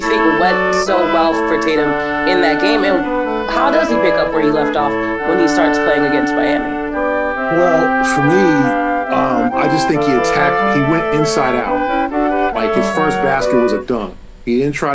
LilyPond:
<<
  \new Staff \with { instrumentName = "flute" } { \time 4/4 \tempo 4 = 139 cis''4 d''4 e''4 cis''4 | fis''1 | e''4 d''4 cis''8 b'8 cis''4 | fis''1 |
d''4 e''4 g''2 | f''4 e''8 f''8 g''4 f''4~ | f''4 e''2 g''4 | fis''4 e''4 fis''4 d''4 | }
  \new Staff \with { instrumentName = "oboe" } { \time 4/4 a'2 b'4 a'4~ | a'2. b'4~ | b'4 gis'4 a'8 gis'8 a'4~ | a'1 |
g'1~ | g'2 c''4 d''4~ | d''2 cis''4 b'4 | a'8 b'8 cis''2 b'4 | }
  \new Staff \with { instrumentName = "clarinet" } { \time 4/4 e'4 fis'4 e'2 | d'1 | e'2~ e'8 d'8 e'4 | d'1~ |
d'4 c'2 d'4~ | d'4 c'8 d'8 e'4 a'4~ | a'2. d'8 e'8 | fis'8 g'8 a'4 ais'4 fis'4 | }
  \new Staff \with { instrumentName = "bassoon" } { \time 4/4 a4 fis4 gis4 a4 | d2 d'8 cis'8 b8 a8 | gis4 e4 a4 a,4 | d1 |
b4 c'2 b4~ | b4 c'4 c4 d8 e8 | f8 g8 a2 b8 cis'8 | d'4 a8 g8 fis4 b4 | }
>>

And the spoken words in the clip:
think went so well for Tatum in that game, and how does he pick up where he left off when he starts playing against Miami? Well, for me, um, I just think he attacked. He went inside out. Like his first basket was a dunk. He didn't try